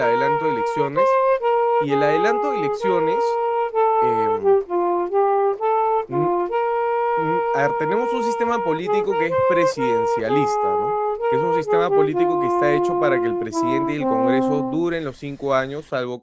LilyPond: \new Staff \with { instrumentName = "saxophone" } { \time 4/4 \tempo 4 = 129 ais'2 c''4 ais'4 | gis'2 ais'2 | a'4. g'8 f'4 g'4 | a'4 f'4 ais'2~ |
ais'2. gis'8 ais'8 | c''4 ais'4 gis'2 | ais'4 gis'8 g'8 f'2~ | f'4 e'4 c'2 | }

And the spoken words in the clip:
adelanto de elecciones y el adelanto de elecciones, em, a ver, tenemos un sistema político que es presidencialista, ¿no? Que es un sistema político que está hecho para que el presidente y el Congreso duren los cinco años, salvo